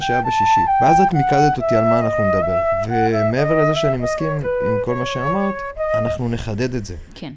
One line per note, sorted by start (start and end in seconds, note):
0.00 0.22 G5
0.23 0.66 A5
0.66 1.10 G5
1.12 1.56 F#5
1.59 2.01 E5
2.01 2.42 D#5
2.42 2.86 E5
2.87 3.09 F#5
3.11 3.33 E5
3.35 3.73 D#5
3.73 3.95 E5
3.99 4.18 D#5
4.18 4.40 C#5
4.42 4.86 B4
4.87 5.75 C#5
5.76 6.20 D#5